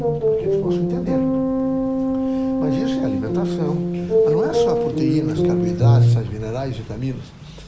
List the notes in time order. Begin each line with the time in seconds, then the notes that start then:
0.00 A#3
0.20 A3
0.43 G3
0.63 F3
1.06 C4
3.27 F3
4.08 A3
4.51 A#3
4.92 D#3
5.36 F3
5.79 A#2